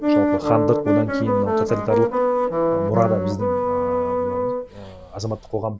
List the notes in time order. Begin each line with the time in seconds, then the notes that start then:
0.00 D4
0.41 D3
0.84 D4
1.06 C#4
1.24 B3
1.44 A3
1.67 G#3
1.88 A#3
2.10 B3
2.49 E3
2.92 F#3
3.38 B3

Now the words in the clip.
жалпы хандық одан кейін мынау тоталитарлық мұрада біздің мынау азаматтық қоғам